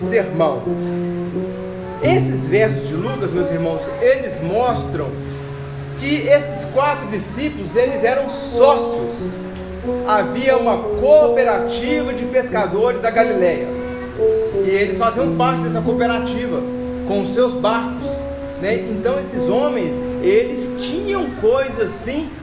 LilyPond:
\new Staff \with { instrumentName = "tuba" } { \time 4/4 \tempo 4 = 90 fis4 f4 fis4 c4 | cis4 cis'2 cis4~ | cis2.~ cis8. cis'16~ | cis'8. ais4 fis4 b4 ais16~ |
ais16 gis8 ais4 b4 fis4 b16~ | b4~ b16 a8 g8 fis8 e4 b16~ | b2. cis'4 | fis4 b2. | }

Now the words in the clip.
sermão. Esses versos de Lucas, meus irmãos, eles mostram que esses quatro discípulos, eles eram sócios. Havia uma cooperativa de pescadores da Galileia. E eles faziam parte dessa cooperativa com os seus barcos, né? Então esses homens, eles tinham coisas sim